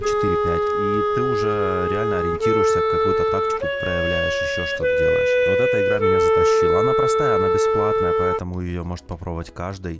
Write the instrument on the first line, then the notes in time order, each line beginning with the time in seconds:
clarinet
0.01 G#4
2.40 A4
3.61 C#5
4.81 B4
6.00 A4